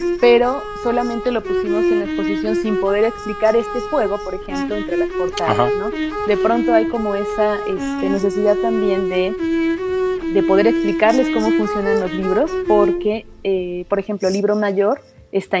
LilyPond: \new Staff \with { instrumentName = "viola" } { \time 4/4 \tempo 4 = 147 f'8 fis'8 gis'2~ gis'8 fis'8 | f'4 dis'4 f'8 fis'8 gis'4~ | gis'2. cis'8 dis'8 | f'8 fis'8 gis'4. dis'8 gis'8 fis'8 |
e'4 gis'2 cis'4 | fis'2. e'4 | fis'4 e'2 dis'4 | e'8 gis'8 a'8 dis'8 gis'8 fis'8 f'4 | }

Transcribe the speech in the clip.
pero solamente lo pusimos en la exposición sin poder explicar este juego, por ejemplo, entre las portadas, ¿no? De pronto hay como esa este, necesidad también de, de, poder explicarles cómo funcionan los libros, porque, eh, por ejemplo, el libro mayor está